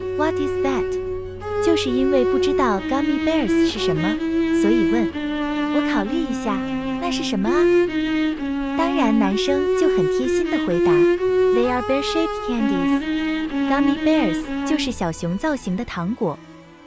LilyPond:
\new Staff \with { instrumentName = "viola" } { \time 4/4 \tempo 4 = 129 fis'2. gis'4 | fis'2 dis'4. e'8 | fis'8 dis'8 e'2 d'4~ | d'4 c'2. |
f'4 dis'4 cis'2 | fis'2 f'8 dis'8 f'4 | fis'4 gis'2 cis'4 | dis'4 cis'4 dis'4 cis'4 | }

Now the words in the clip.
What is that?" 就是因为不知道 gummy bears 是什么，所以问。我考虑一下，那是什么啊？当然，男生就很贴心的回答：They are bear-shaped candies. Gummy bears 就是小熊造型的糖果。